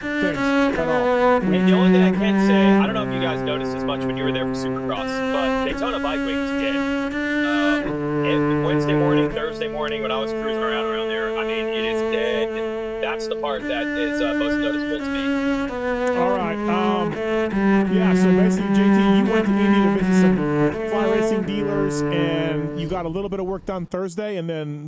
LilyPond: \new Staff \with { instrumentName = "cello" } { \time 4/4 \tempo 4 = 84 d'8 cis'8 b4 fis4 g4 | c2. c'4 | cis'2 d'4 d4~ | d4 a2.~ |
a2. d'4~ | d'4 cis'4 b4 gis4 | a8 g8 fis4 g4 a16 g8. | fis8 d8 a4 d2 | }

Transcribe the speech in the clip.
things at all? Hey, the only thing I can say, I don't know if you guys noticed as much when you were there for Supercross, but Daytona Bike Week is dead. Um, it, Wednesday morning, Thursday morning, when I was cruising around around there, I mean, it is dead. That's the part that is uh, most noticeable to me. All right. Um, yeah. So basically, JT, you went to Indy to visit some fly racing dealers, and you got a little bit of work done Thursday, and then